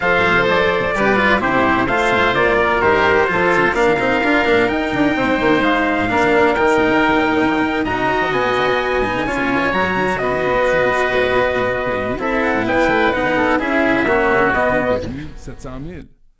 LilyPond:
<<
  \new Staff \with { instrumentName = "trumpet" } { \time 4/4 \tempo 4 = 128 f''4 d''2 c''4 | f''4 d''4 c''2 | f''2 g''2 | f''2 g''2~ |
g''8. ais''4 gis''2~ gis''16~ | gis''8. ais''4 dis''2~ dis''16~ | dis''2 e''8 fis''8 g''4 | fis''4 e''2 dis''4 | }
  \new Staff \with { instrumentName = "oboe" } { \time 4/4 c''2 b'4 g'4 | c''4. ais'4. a'4 | ais'2. c''4~ | c''4 ais'2.~ |
ais'8. dis''2. cis''16~ | cis''4.~ cis''16 b'2~ b'16~ | b'2 a'4 b'4~ | b'8 a'8 gis'4 fis'2 | }
  \new Staff \with { instrumentName = "cello" } { \time 4/4 a'2 g'8 f'8 e'4 | f'2 g'4 f'4 | d'8 dis'8 f'8 d'8 dis'2~ | dis'4 d'4 dis'2~ |
dis'8. fis'2~ fis'8 dis'8 f'16~ | f'8. fis'2.~ fis'16~ | fis'2 e'2 | dis'4 e'4 cis'4 b4 | }
  \new Staff \with { instrumentName = "bassoon" } { \time 4/4 f2 g4 c4 | a4 ais4 dis4 f4 | ais8 c'8 d'8 ais8 dis'8 d'8 c'8 ais8 | gis4 ais4 dis2~ |
dis8. dis'4 b2 cis'16~ | cis'8. fis4 b2~ b16~ | b2 c'4 b8 a8 | b4 cis'4 ais4 b4 | }
>>